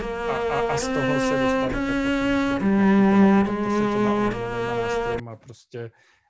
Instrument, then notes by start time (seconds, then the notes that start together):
cello
0.00 A#3
0.81 C4
1.73 C#4
2.60 G3
3.45 G#3
4.31 A#3